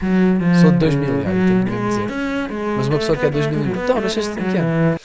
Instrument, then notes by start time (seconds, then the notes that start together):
cello
0.01 F#3
0.40 F3
0.84 C#3
1.25 F#3
1.68 G#3
2.08 C#4
2.49 G#3
2.93 A3
3.15 B3
3.32 A3
3.53 G#3
3.64 F#3
3.75 B3
3.98 A3
4.15 G#3
4.39 F#3
4.57 E3